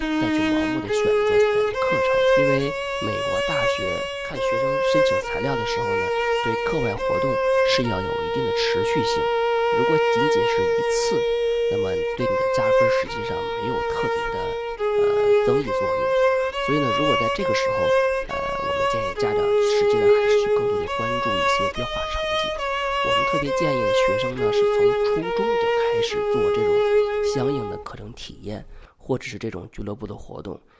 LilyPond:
\new Staff \with { instrumentName = "violin" } { \time 4/4 \tempo 4 = 69 dis'4 gis'4 c''4 cis''4~ | cis''4 c''4 ais'2 | c''4 ais'2.~ | ais'2 c''4 ais'4~ |
ais'4 gis'4 c''4 cis''4 | c''4 cis''4 gis'2 | cis''4 dis''4 cis''4 c''4 | gis'4 ais'4 gis'2 | }